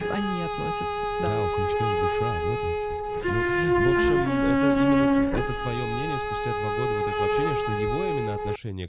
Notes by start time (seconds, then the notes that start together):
0.00 G#4
3.23 F4
4.25 C#4
5.37 G#4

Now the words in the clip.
они относятся. Да. да, у хомячка есть душа, вот и о чем. Ну, в общем, а. это именно это твое мнение спустя два года вот этого общения, что его именно отношение